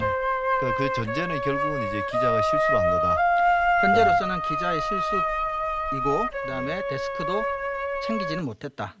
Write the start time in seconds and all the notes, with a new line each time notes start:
0.00 C5
1.06 C#5
2.11 D#5
3.16 F5
4.20 D#5
6.32 C#5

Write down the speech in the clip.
네. 그러니까 그 전제는 결국은 이제 기자가 실수를 한 거다. 현재로서는 기자의 실수이고 그다음에 데스크도 챙기지는 못했다.